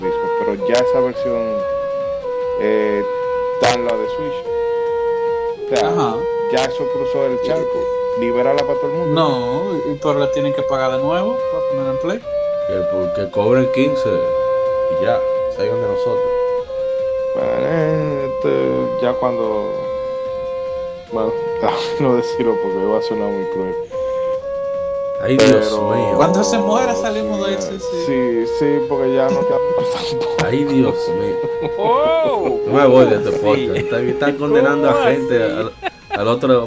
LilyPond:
\new Staff \with { instrumentName = "horn" } { \time 4/4 \tempo 4 = 54 ais'8 b'8 cis''4 b'2 | ais'4 gis'8 ais'8 b'2~ | b'4 c''2 d''4 | c''2 b'4 c''4~ |
c''2. ais'4~ | ais'4. c''8 cis''2~ | cis''4 b'8 ais'8 b'4 ais'4~ | ais'4 gis'2 ais'4 | }